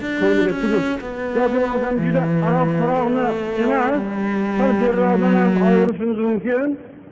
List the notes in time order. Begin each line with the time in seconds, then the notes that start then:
0.00 D4
0.49 C#4
1.01 B3
1.96 E3
2.95 A3
3.93 G3
4.91 F#3